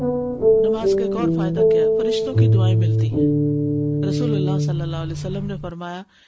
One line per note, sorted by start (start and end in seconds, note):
0.00 0.39 B3
0.40 0.79 A3
0.81 1.18 G3
1.18 1.55 E3
1.55 2.33 A3
2.33 3.11 A2
3.13 4.69 D3